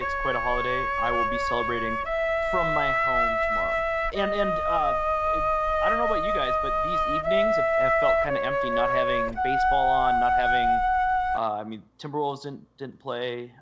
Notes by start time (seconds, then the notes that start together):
0.00 C#5
2.05 E5
4.13 D#5
7.23 E5
8.27 C#5
9.34 F#5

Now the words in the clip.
It's quite a holiday. I will be celebrating from my home tomorrow. And and uh, it, I don't know about you guys, but these evenings have, have felt kind of empty. Not having baseball on, not having. Uh, I mean, Timberwolves didn't didn't play.